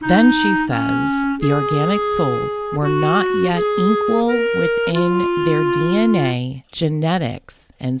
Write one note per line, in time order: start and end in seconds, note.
0.01 0.68 D#4
0.68 1.39 C#4
1.39 2.80 G#4
2.81 3.52 F#4
3.53 4.23 G#4
4.25 4.92 A#4
4.92 6.33 F4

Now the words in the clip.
Then she says the organic souls were not yet equal within their DNA, genetics, and